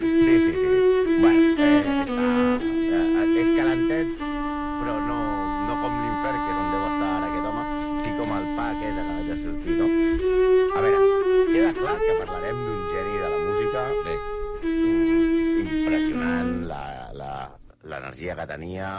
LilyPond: \new Staff \with { instrumentName = "viola" } { \time 4/4 \tempo 4 = 115 e'4 fis'4 e'4 d'8 cis'8 | b4 e'2. | d'1~ | d'1~ |
d'2~ d'8 e'4 fis'8~ | fis'8 g'4 fis'8 e'8 fis'16 gis'16 a'8 gis'8~ | gis'1 | e'2 dis'4 b4 | }